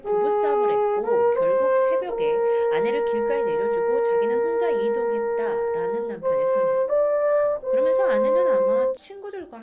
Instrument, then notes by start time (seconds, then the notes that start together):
horn
0.04 G#4
1.03 A#4
1.35 C5
2.08 A#4
6.22 C5
6.88 D5
7.62 C5